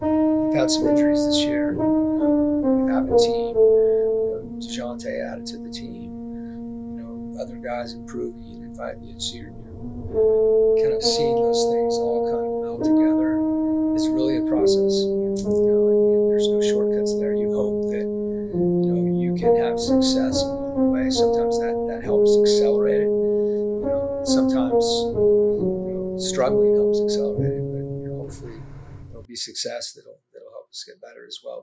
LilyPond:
\new Staff \with { instrumentName = "tuba" } { \time 4/4 \tempo 4 = 68 dis'4 d'4 dis'8 d'8 c'8 ais8 | a4 ais2.~ | ais2.~ ais8 a8~ | a8 ais2 dis'4.~ |
dis'8 g4 gis2~ gis8~ | gis4 f4 ais8 c'8 cis'8 c'8 | ais4 gis2 cis'8 c'8 | ais8 gis8 fis4 gis4 cis4 | }